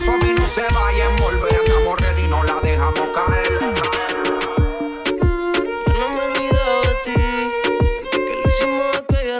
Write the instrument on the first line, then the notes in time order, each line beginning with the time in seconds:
violin
0.00 F4
0.49 A#4
1.43 A4
1.96 A#4
5.17 F4
5.65 A#4
6.15 C5
7.06 A#4
8.04 C5